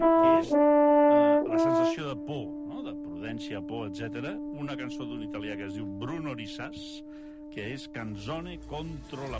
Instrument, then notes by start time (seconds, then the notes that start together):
horn
0.00 E4
0.49 D4
1.48 E4
1.96 D4